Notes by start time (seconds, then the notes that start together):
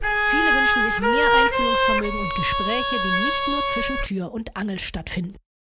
0.02 G#4
1.01 A#4
1.51 C5
2.02 C#5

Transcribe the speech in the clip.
Viele wünschen sich mehr Einfühlungsvermögen und Gespräche, die nicht nur zwischen Tür und Angel stattfinden.